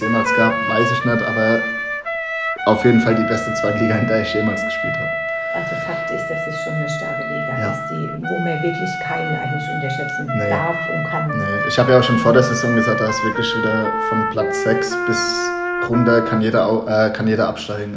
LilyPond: \new Staff \with { instrumentName = "trumpet" } { \time 4/4 \tempo 4 = 117 cis''8 b'8 cis''4 d''2 | e''4 fis''4 e''2~ | e''1~ | e''1 |
fis''1 | e''2 d''4 cis''4 | d''4. c''8 ais'4 a'4 | g'4 f'2 e'4 | }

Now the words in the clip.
jemals gab, weiß ich nicht, aber auf jeden Fall die beste zweite Liga, in der ich jemals gespielt habe. Also Fakt ist, dass es schon eine starke Liga ja. ist, die, wo man wirklich keinen eigentlich unterschätzen nee. darf und kann. Nee. Ich habe ja auch schon vor der Saison gesagt, da ist wirklich wieder von Platz 6 bis runter kann jeder, äh, kann jeder absteigen.